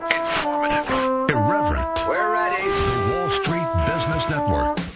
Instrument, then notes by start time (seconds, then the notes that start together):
trombone
0.00 E4
0.42 D4
0.87 C4
1.32 D4
1.74 E4
2.15 F4
2.60 G4
3.47 E4
4.34 D4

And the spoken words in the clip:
informative, irreverent. We're ready. The Wall Street Business Network